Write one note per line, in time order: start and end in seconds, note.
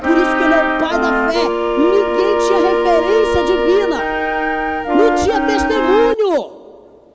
0.00 0.88 C4
0.00 0.88 D#4
0.00 0.89 G4
0.00 1.32 D#5
0.89 1.32 A3
0.89 1.32 C4
0.89 1.33 F4
1.32 3.94 A#3
1.32 3.94 F4
1.32 5.68 A#4
1.32 3.96 D5
3.94 4.81 D#4
3.94 4.83 D#4
3.94 4.83 G5
4.84 5.27 D4
4.84 5.27 F4
4.84 5.26 F5
5.26 5.71 C#4
5.26 6.14 D#4
5.26 5.70 G5
5.68 6.14 C4
5.68 6.12 C5
5.68 6.14 G#5